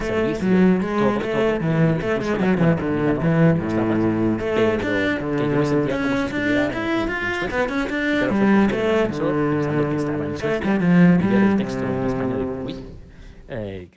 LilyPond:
\new Staff \with { instrumentName = "cello" } { \time 4/4 \tempo 4 = 150 a4 fis4 gis4 a4 | e4 a8 gis8 fis8 e8 d4 | e4 a,2 a4 | d'4 d4.~ d16 cis'4 d'16~ |
d'8. e'4 f'4 b8 cis'8 d'16~ | d'8. g4 a4 d4~ d16~ | d2 a8 g8 f4 | g4 c2. | }